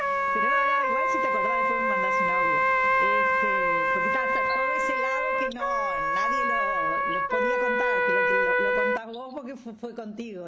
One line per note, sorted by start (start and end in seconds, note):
0.00 0.83 C#5
0.83 5.54 C5
5.59 7.29 C#5
7.29 8.97 B4